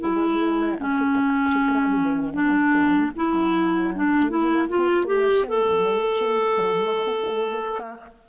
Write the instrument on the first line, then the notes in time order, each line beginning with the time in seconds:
clarinet
0.00 E4
0.78 C#4
2.33 D4
3.15 E4
3.95 D4
4.29 E4
4.68 F4
5.06 G4
5.48 A4